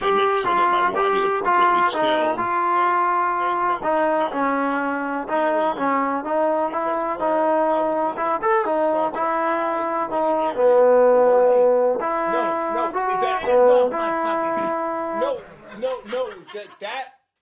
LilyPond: \new Staff \with { instrumentName = "trombone" } { \time 4/4 \tempo 4 = 125 g'4 f'4 g'4 f'4 | dis'4 f'2. | dis'4 cis'2 dis'4 | cis'4 dis'4 e'4 dis'4~ |
dis'4 e'8 a'8 dis'4 e'4~ | e'4 dis'4 b2~ | b4 e'2 fis'4 | b4 e'2. | }